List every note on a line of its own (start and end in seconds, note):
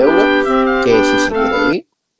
0.00 0.45 B3
0.00 0.45 D4
0.00 1.28 G4
0.00 0.44 G5
0.44 0.87 C4
0.44 0.89 C4
0.44 0.65 E5
0.65 0.86 F5
0.88 1.28 B3
0.88 1.31 D4
0.88 1.30 G5
1.28 1.50 A3
1.28 1.54 C4
1.28 1.71 A4
1.28 1.73 F5
1.51 1.72 B3
1.51 1.73 D4